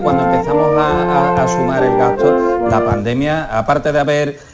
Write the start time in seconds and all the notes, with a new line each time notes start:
0.00 F3 C4 A4 F5
0.42 A#3 D4 A#4 D5
0.66 D#4
0.83 F3 F4 A4 C5
1.72 G3 D4 G4 A#4
2.15 A3 C4 F4 C5
2.56 A#3 D5